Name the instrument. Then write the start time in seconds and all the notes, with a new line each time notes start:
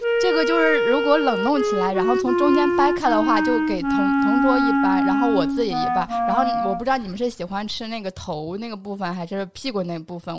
clarinet
0.00 A#4
1.53 G#4
1.91 F#4
2.23 F4
3.02 D#4
3.78 C#4
5.67 B3
6.07 A#3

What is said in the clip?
这个就是如果冷冻起来，然后从中间掰开的话，就给同同桌一半，然后我自己一半。然后我不知道你们是喜欢吃那个头那个部分，还是屁股那部分？